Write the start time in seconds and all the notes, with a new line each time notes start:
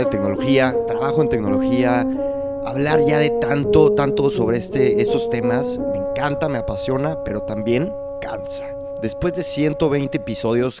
0.01 C#4
0.36 C4
0.72 A#3
1.45 C4
2.15 C#4
2.90 A#3
3.62 G#3
4.33 F#3
4.71 G#3
5.07 A#3
5.41 B3
5.78 C#4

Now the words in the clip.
de tecnología. Trabajo en tecnología. Hablar ya de tanto, tanto sobre este, estos temas me encanta, me apasiona, pero también cansa. Después de 120 episodios,